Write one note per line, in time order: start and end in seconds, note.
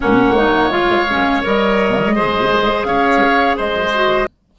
0.00 0.71 A#3
0.00 0.35 C#4
0.00 2.15 C#5
0.00 0.71 F#5
0.35 0.70 D#4
0.70 1.42 G#3
0.70 1.06 F4
0.70 1.42 F5
1.09 1.42 C#4
1.42 2.16 G3
1.42 2.13 A#4
1.42 2.84 D#5
2.15 2.84 G#3
2.15 3.94 G#4
2.15 2.86 C5
2.84 3.56 C#4
2.84 3.56 C#5
2.84 3.55 F5
3.56 4.27 G#3
3.56 4.27 C5
3.56 4.27 D#5
3.94 4.27 F#4